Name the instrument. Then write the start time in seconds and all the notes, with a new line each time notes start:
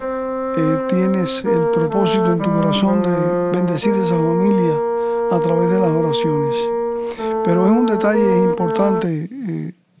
bassoon
0.00 C4
1.44 A#3
1.88 A3
2.38 G3
2.84 F3
3.81 A#3
7.17 A3
8.11 A#3
8.56 A3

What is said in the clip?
eh, tienes el propósito en tu corazón de bendecir a esa familia a través de las oraciones. Pero es un detalle importante eh,